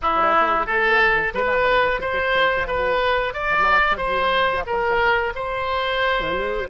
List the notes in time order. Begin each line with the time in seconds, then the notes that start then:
0.02 E4
0.66 A4
1.34 B4
2.01 C5
2.67 B4
3.33 D5
3.97 C5
4.66 A#4
5.35 C5